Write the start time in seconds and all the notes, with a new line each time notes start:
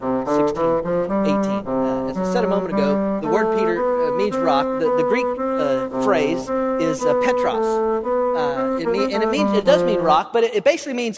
0.00 C3
0.25 D3
0.54 E3
0.84 F3
1.08 G3
1.64 C3
2.14 F#3
2.70 G3
3.23 A3
3.74 B3
4.30 C4
4.83 B3
5.36 C4
5.90 C3
6.46 C4
6.98 B3
7.50 A3
8.02 B3
8.54 C4
8.84 A#3
8.96 C4
9.12 A3
9.35 G3
9.64 F3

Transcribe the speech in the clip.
16, 18. Uh, as I said a moment ago, the word Peter uh, means rock. The, the Greek uh, phrase is uh, petros. Uh, it mean, and it, means, it does mean rock, but it, it basically means